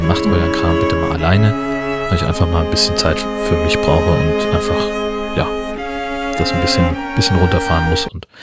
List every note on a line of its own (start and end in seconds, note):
0.00 2.30 C#3
0.00 1.17 G#3
0.00 1.17 E4
0.00 1.15 C#5
1.18 2.32 C#4
1.18 6.94 G#4
1.18 2.30 E5
2.30 5.76 G#3
2.30 5.76 C4
2.30 5.76 D#5
5.76 8.07 C#4
5.76 6.35 C#4
5.76 6.92 F5
6.38 6.93 C4
6.93 8.09 A#3
6.93 8.09 A#4
6.93 8.09 G5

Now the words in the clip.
macht Mhm. euren Kram bitte mal alleine, weil ich einfach mal ein bisschen Zeit für mich brauche und einfach, das ein bisschen, bisschen runterfahren muss. Und